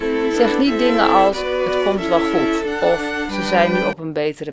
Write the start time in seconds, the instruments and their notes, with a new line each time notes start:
0.00 cello A3, viola C4, violin E4 A4
0.32 cello B3, viola D4
0.64 cello C4, viola E4, violin A4 E5
1.31 cello B3, viola F#4, violin B4 D5
1.96 cello C#4, viola E4, violin A4 E5
2.63 viola D4, cello D4, violin F#5
3.28 cello G3, violin B4 G5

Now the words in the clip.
Zeg niet dingen als het komt wel goed of ze zijn nu op een betere